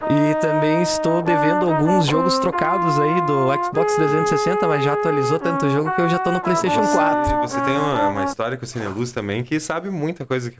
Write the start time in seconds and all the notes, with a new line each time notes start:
0.01 D#4
1.25 D4
1.67 D#4
1.85 D4
2.10 C4
2.52 F4
3.73 G#4
5.40 C#4
5.85 F#4
6.44 E4
6.65 D4
7.50 C#4
7.94 D4
8.14 C#4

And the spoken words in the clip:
E também estou devendo alguns jogos trocados aí do Xbox 360, mas já atualizou tanto jogo que eu já tô no PlayStation você, 4. Você tem uma, uma história com o Cine Luz também que sabe muita coisa que